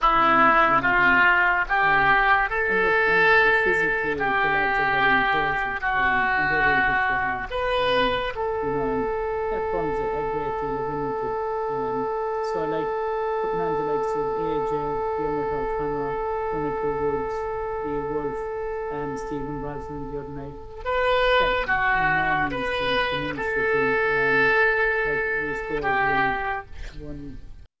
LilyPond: \new Staff \with { instrumentName = "oboe" } { \time 4/4 \tempo 4 = 72 e'4 f'4 g'4 a'4~ | a'4 g'2 fis'4~ | fis'4 b'4 a'2~ | a'1~ |
a'1~ | a'1~ | a'4 b'4 fis'4 b'4 | a'2. g'4 | }